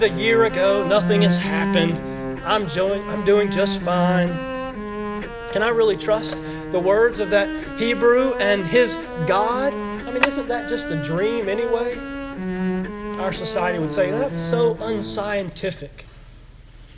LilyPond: \new Staff \with { instrumentName = "cello" } { \time 4/4 \tempo 4 = 126 c4 c'4 f4 g4 | c4 c'8 ais8 gis4 g4 | f4 c'4 gis4 ais4 | dis2. dis'4 |
cis'4 b4 e'4 b4 | gis4 cis'4 d'4. cis'8 | b4 cis'4 fis4 gis4 | a4 d4 e4 a,4 | }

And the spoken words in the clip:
a year ago. Nothing has happened. I'm doing, I'm doing just fine. Can I really trust the words of that Hebrew and his God? I mean, isn't that just a dream anyway? Our society would say, oh, that's so unscientific.